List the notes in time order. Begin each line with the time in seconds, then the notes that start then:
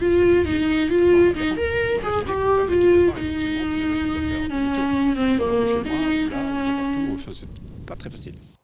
0.00 F4
0.45 D#4
0.89 F4
1.35 D#4
1.56 A#4
2.02 G#4
2.27 G4
2.68 F4
3.16 D#4
4.50 C#4
5.15 C4
5.38 A#3
5.85 D#4
6.31 C#4